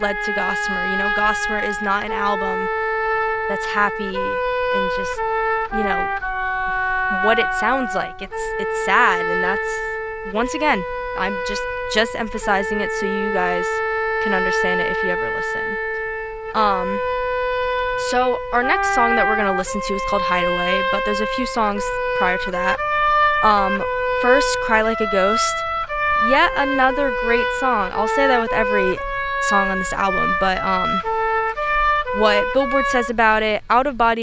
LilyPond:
\new Staff \with { instrumentName = "oboe" } { \time 4/4 \tempo 4 = 58 gis'2 a'2 | b'4 a'8 g'8 fis'2 | a'2 b'2 | a'1 |
b'2 g'4 c''4~ | c''4 b'8. c''16 d''8. c''16 b'4 | e''4 d''8 c''8 b'4 a'8 b'8 | cis''4 d''8 e''8 a'8 d''8 b'8 cis''8 | }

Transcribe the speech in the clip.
led to Gossamer. You know, Gossamer is not an album that's happy and just, you know, what it sounds like. It's it's sad and that's once again, I'm just just emphasizing it so you guys can understand it if you ever listen. Um so our next song that we're gonna listen to is called Hideaway, but there's a few songs prior to that. Um, first, Cry Like a Ghost. Yet another great song. I'll say that with every song on this album, but um, what Billboard says about it out of body